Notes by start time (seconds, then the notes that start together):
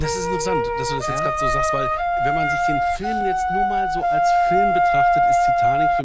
0.01 A#4
1.00 D#5
1.97 F5
3.00 F#5
4.00 F5